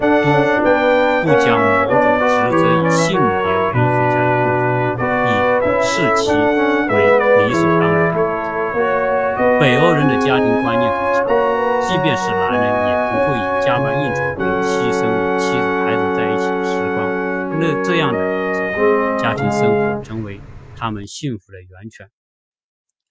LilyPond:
<<
  \new Staff \with { instrumentName = "trumpet" } { \time 4/4 \tempo 4 = 96 fis''4 g''4 fis''8 e''8 d''4 | cis''8 d''16 e''16 cis''4 b'2 | d''4 e''4 fis''4 e''8 d''8 | cis''8 d''8 cis''2 dis''4 |
gis''2 ais''2 | gis''2. fis''4~ | fis''1 | cis''4 dis''2 f''4 | }
  \new Staff \with { instrumentName = "horn" } { \time 4/4 a'4 b'4 cis''4. b'8~ | b'4 ais'4 fis'2 | b'4. a'4. b'4 | gis'4 a'4 cis''4 b'8 a'8 |
gis'4 cis''4. b'8 cis''8 ais'8 | dis''4 cis''4. b'8 a'4~ | a'1 | ais'2 gis'2 | }
  \new Staff \with { instrumentName = "trombone" } { \time 4/4 d'2 cis'4 d'8 fis'8 | g'8 cis'8 fis'8 e'8 d'2 | fis'4 e'4 d'8 cis'8 b4 | e'2 fis'2~ |
fis'8 dis'8 f'4 fis'2~ | fis'2 f'4 cis'4~ | cis'1~ | cis'2 c'4 gis4 | }
  \new Staff \with { instrumentName = "tuba" } { \time 4/4 d'8 cis'8 b4 ais4 b4 | e4 fis4 b,2 | b4 cis'4 d'4 gis4 | e4 a4 ais4 b4 |
c'4 cis'4 ais4 fis4 | b4 cis'4 cis4 fis4~ | fis1~ | fis2 gis4 cis4 | }
>>